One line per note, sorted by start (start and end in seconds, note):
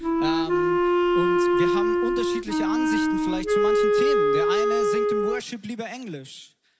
0.00 0.46 E4
0.46 2.42 F4
2.46 3.43 D#4
3.43 5.40 G#4